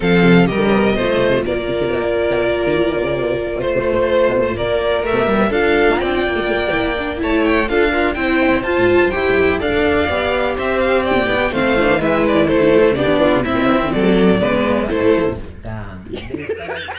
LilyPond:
<<
  \new Staff \with { instrumentName = "violin" } { \time 4/4 \tempo 4 = 125 f''4 dis''2 d''4~ | d''2.~ d''8 c''8~ | c''4. d''4 e''4 f''8~ | f''8 g''2~ g''8 a''8 g''8 |
f''4 g''4 a''4 g''4 | f''2 e''8 f''8 g''4 | f''4 e''8 d''8 c''4 d''4 | e''4 d''2 c''4 | }
  \new Staff \with { instrumentName = "violin" } { \time 4/4 a'4 ais'4 c''4 ais'4~ | ais'2.~ ais'8 c''8~ | c''4. ais'2 a'8~ | a'8 d''2~ d''8 cis''4 |
a'8 f'8 c''2. | d''2 c''4 d''4 | c''4 b'4 a'4 g'8 f'8 | e'4 a'4 b'4 a'4 | }
  \new Staff \with { instrumentName = "viola" } { \time 4/4 c'4 g'4 f'2~ | f'1~ | f'2~ f'8 g'4 f'8~ | f'2 e'8 d'8 e'4 |
f'8 ais'8 e'4 f'4 g'4 | a'4 g'2. | c'8 d'8 e'2 d'4 | c'2 b4 e'4 | }
  \new Staff \with { instrumentName = "cello" } { \time 4/4 f4 g4 a4 ais4~ | ais2.~ ais8 a8~ | a4. ais4 a8 g8 d'8~ | d'8 c'8 ais2 a4 |
d'4 c'4 f'4 e'4 | d'4 b4 c'4. b8 | a4 gis4 a4 b4 | c'4 fis4 gis4 a4 | }
>>